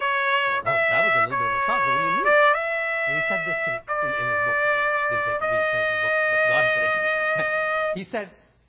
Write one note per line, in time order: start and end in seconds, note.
0.00 0.63 C#5
0.65 1.29 E5
1.30 2.24 C#5
2.24 2.54 D5
2.54 3.82 E5
3.88 5.41 D5
5.41 7.96 D#5